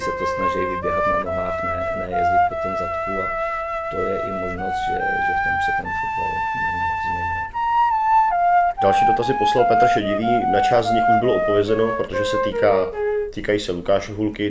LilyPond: \new Staff \with { instrumentName = "flute" } { \time 4/4 \tempo 4 = 144 c''2 d''4 e''4~ | e''4 f''4 e''2~ | e''2. fis''4 | g''2 a''2~ |
a''2 ais''4 a''4 | f''4 g''4 gis''4 f''4 | dis''8 f''8 fis''4 f''4 dis''4 | cis''4 c''4 ais'4 gis'4 | }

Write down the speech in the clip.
se to snaží vyběhat na nohách, ne, ne jezdit po tom zadku a to je i možnost, že, že v tom se ten fotbal měnil, změnil. Další dotazy poslal Petr Šedivý, na část z nich už bylo odpovězeno, protože se týká, týkají se Lukáše Hulky,